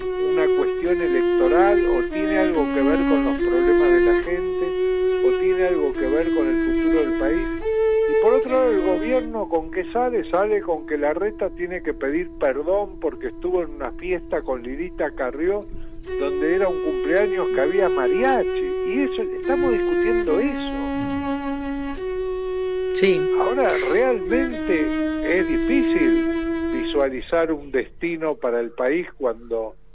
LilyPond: \new Staff \with { instrumentName = "viola" } { \time 4/4 \tempo 4 = 71 fis'4 f'4. dis'8 cis'4 | f'4 fis'2 e'4~ | e'4 a'4 dis'4 e'4~ | e'1~ |
e'2. fis'4~ | fis'2. f'4 | cis'2 fis'2~ | fis'8. e'16 dis'4 e'2 | }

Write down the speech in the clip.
una cuestión electoral o tiene algo que ver con los problemas de la gente o tiene algo que ver con el futuro del país. Y por otro lado, el gobierno con qué sale? Sale con que la reta tiene que pedir perdón porque estuvo en una fiesta con Lirita Carrió donde era un cumpleaños que había mariachi. Y eso, estamos discutiendo eso. Sí. Ahora, realmente es difícil visualizar un destino para el país cuando